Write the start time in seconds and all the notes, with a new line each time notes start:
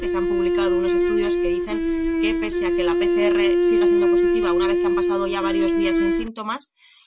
0.00 F4
1.69 E4
2.52 F4
5.41 E4